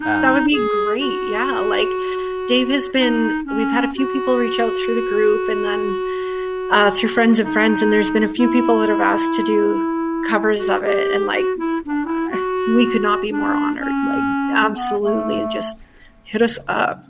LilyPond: \new Staff \with { instrumentName = "clarinet" } { \time 4/4 \tempo 4 = 122 dis'4 gis'4 fis'2~ | fis'2 dis'4 cis'4 | fis'1~ | fis'2. dis'4~ |
dis'4 e'2.~ | e'4. fis'8 g'4 fis'8 e'8 | d'8 e'8 fis'2 d'4 | cis'2 b8 a4. | }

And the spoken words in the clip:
Um, that would be great. Yeah, like Dave has been. We've had a few people reach out through the group, and then uh, through friends of friends, and there's been a few people that have asked to do covers of it, and like we could not be more honored. Like, mm-hmm. absolutely, just hit us up.